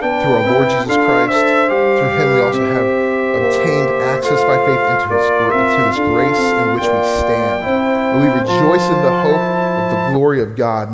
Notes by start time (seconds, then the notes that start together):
0.00 B3 D4 B4 G5
0.44 C4 E4
0.85 D4 F4 A4 F5
1.27 A4 C5 E5
1.68 G3 G4 F5
2.13 B4
2.52 C4 C5 E5
3.39 A#3
4.22 A3 F4 F5
5.10 A#3 A#4 D5
5.50 C4 E5
5.92 D4 A4 F5
6.36 C4
6.77 A#3 D5 G5
7.61 C4 E4 C5
8.47 F3 F4 A5
9.27 E4